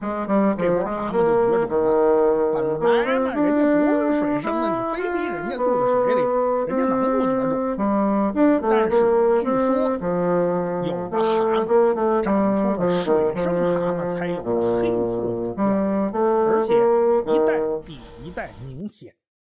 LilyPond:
\new Staff \with { instrumentName = "bassoon" } { \time 4/4 \tempo 4 = 108 gis8 g8 f8 gis8 ais4 dis4~ | dis4 ais8 c'8 d'2 | e'4 f'4 b2 | c'2 g4 d'8 a8 |
ais4 c'4 f2 | a4 ais8 a8 g4 f8 dis8 | f2 ais,2 | g4 a4 ais4 dis4 | }